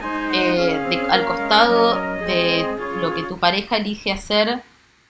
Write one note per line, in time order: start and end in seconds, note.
0.00 0.55 G#3
0.00 0.56 D#4
0.00 0.58 C5
0.00 0.28 G#5
0.29 0.57 F#5
0.55 0.82 C#4
0.55 2.23 C#4
0.55 1.13 G#4
0.55 1.68 F5
0.82 1.10 C4
1.11 1.38 A#3
1.11 2.20 A#4
1.38 1.66 G#3
1.67 2.22 F#3
1.67 2.79 D#5
2.20 2.78 G#3
2.20 2.77 C4
2.20 3.31 G#4
2.77 3.33 C#3
2.77 3.33 F4
2.77 3.34 C#5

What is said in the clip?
eh, de- al costado de lo que tu pareja elige hacer